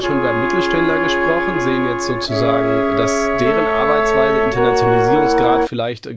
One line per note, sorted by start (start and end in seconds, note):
0.00 2.26 C#3
0.00 2.28 F4
0.00 2.28 G#4
0.00 2.26 C#5
2.26 3.40 C#4
2.26 3.41 G#4
2.26 5.67 C#5
2.26 4.53 E5
3.41 4.55 A3
3.41 4.51 A4
4.51 5.67 A#3
4.51 5.08 F#4
4.51 5.66 F#5
5.10 5.67 E4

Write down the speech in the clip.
schon beim Mittelständler gesprochen, sehen jetzt sozusagen, dass deren Arbeitsweise, Internationalisierungsgrad vielleicht